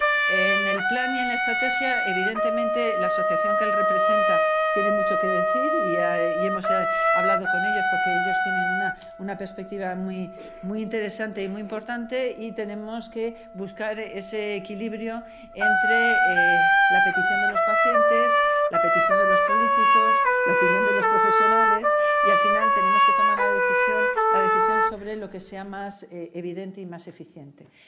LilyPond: \new Staff \with { instrumentName = "trumpet" } { \time 4/4 \tempo 4 = 77 d''4 fis''2 dis''4~ | dis''1~ | dis''8 e''4 fis''2 e''8~ | e''1~ |
e''1 | fis''4 g''4 fis''8 e''8 d''4 | e''8 d''8 cis''4 b'4 a'4 | d''4 cis''4 b'4 a'4 | }